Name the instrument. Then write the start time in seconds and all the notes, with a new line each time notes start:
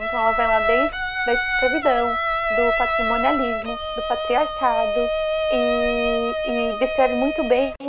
violin
0.00 E5
0.92 F#5
1.82 E5
3.65 D#5